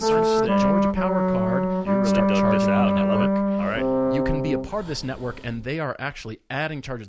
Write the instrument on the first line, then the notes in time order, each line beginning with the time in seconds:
bassoon
0.00 A3
0.46 G3
0.95 F#3
1.85 G3
3.73 C3